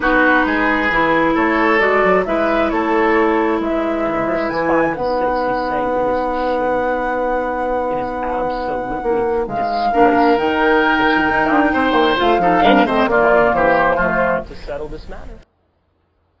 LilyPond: <<
  \new Staff \with { instrumentName = "flute" } { \time 4/4 \tempo 4 = 133 b'2. cis''4 | d''4 e''4 cis''2 | e''2 gis''4 fis''4~ | fis''1~ |
fis''1~ | fis''4 f''2 g''4~ | g''2. f''4~ | f''8 dis''8 d''4 c''2 | }
  \new Staff \with { instrumentName = "oboe" } { \time 4/4 fis'4 gis'2 a'4~ | a'4 b'4 a'2 | b'1~ | b'1~ |
b'1~ | b'2 ais'2~ | ais'2 c''4. a'8 | ais'8 c''8 f'4 g'4 f'4 | }
  \new Staff \with { instrumentName = "clarinet" } { \time 4/4 dis'2 e'2 | fis'4 e'2.~ | e'2. dis'4~ | dis'1~ |
dis'1~ | dis'2 d'4 dis'4~ | dis'2. f'8 dis'8 | d'8 c'8 ais2 a4 | }
  \new Staff \with { instrumentName = "bassoon" } { \time 4/4 b4 gis4 e4 a4 | gis8 fis8 gis4 a2 | gis2 e4 b4~ | b1~ |
b1 | ais4 gis4 ais4 dis4~ | dis4 dis'8 d'8 c'8 ais8 a8 f8 | g8 a8 ais4 e4 f4 | }
>>